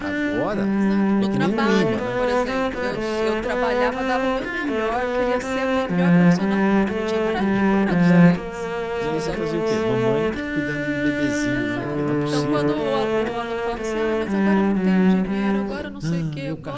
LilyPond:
\new Staff \with { instrumentName = "cello" } { \time 4/4 \tempo 4 = 122 d'4 g2 a4 | b4 c'8 b8 a4 b4 | c'4 f'8 a8 b4 c'4 | f4 g4 a4 g4 |
f4 ais2 a4~ | a4 d'2. | d2 a4 ais4 | a4 g4 fis4 g4 | }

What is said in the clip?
Agora, Exato. É No nem um trabalho, imã, né? por exemplo, eu, eu trabalhava, dava o meu melhor, queria ser a melhor profissional, mas não tinha coragem de cobrar dos É. clientes. E aí você fazia o alunos. quê? Mamãe cuidando de bebezinho, né? Porque não é então, possível. quando cara. o, o aluno falava assim, ah, mas agora eu não tenho dinheiro, agora eu não sei o Ah, quê. eu agora...